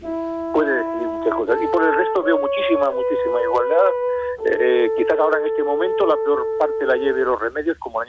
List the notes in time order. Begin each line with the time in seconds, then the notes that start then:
0.02 E4
1.46 A4
2.20 C#5
2.91 B4
4.38 A4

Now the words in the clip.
puede decidir muchas cosas. Y por el resto veo muchísima, muchísima igualdad. Eh, quizás ahora en este momento la peor parte la lleve los remedios, como el